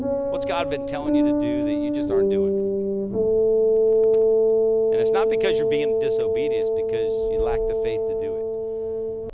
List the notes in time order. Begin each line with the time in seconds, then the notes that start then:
0.00 C#4
1.05 D4
2.08 G3
3.12 A3